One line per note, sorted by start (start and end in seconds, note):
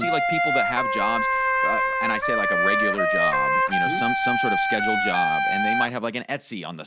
0.00 0.73 F5
0.75 2.21 C5
2.21 2.94 D5
2.97 3.32 D#5
3.32 3.68 C5
3.71 4.78 G5
4.78 5.14 F#5
5.14 5.87 G5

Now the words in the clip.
see like people that have jobs, uh, and I say like a regular job, you know, mm-hmm. some some sort of scheduled job, and they might have like an Etsy on the